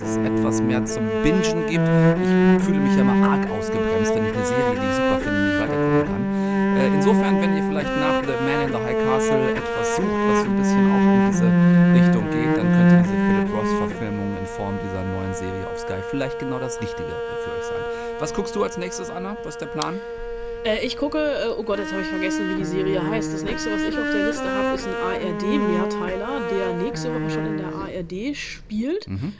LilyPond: \new Staff \with { instrumentName = "cello" } { \time 4/4 \tempo 4 = 69 a,4 a4 e8 fis8 g4 | a4 b8 c'8 d'8 d8 g4~ | g4 c'8 ais8 a4 ais8 gis8 | g4 f4 dis8 f8 g8 gis8 |
ais1~ | ais1~ | ais4 dis'4 dis4 dis'8 d'8 | c'8 ais8 gis4 ais4 dis4 | }